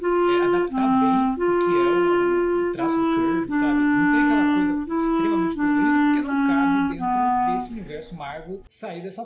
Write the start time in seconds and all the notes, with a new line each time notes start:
0.00 F4
0.68 C4
1.36 F4
2.76 E4
3.48 D4
4.86 E4
5.54 D4
6.23 C#4
6.97 B3